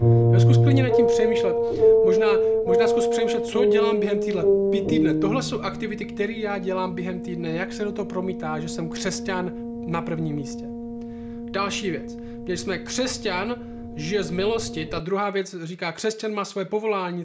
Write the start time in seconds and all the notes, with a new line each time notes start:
0.00 A#2
0.87 A#3
1.77 A3
2.65 A#3
3.52 G#3
4.41 G3
4.87 D#3
5.31 A#3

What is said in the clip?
Já zkus klidně nad tím přemýšlet. Možná, možná zkus přemýšlet, co dělám během týdne, týdne. Tohle jsou aktivity, které já dělám během týdne. Jak se do toho promítá, že jsem křesťan na prvním místě. Další věc. Měli jsme křesťan, žije z milosti. Ta druhá věc říká, křesťan má svoje povolání.